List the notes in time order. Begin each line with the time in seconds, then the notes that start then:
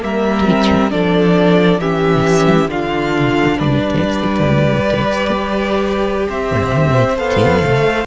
0.00 G3 A#3 A#4 E5
0.45 C4
0.90 F3 D4 A4 D5
1.78 E3 C#4 G4 E5
2.67 D3 D4 F4 F5
3.58 G3 B4 D5
4.47 G4
6.28 C4 C5 E5
7.16 B3 A4 F5
7.64 A3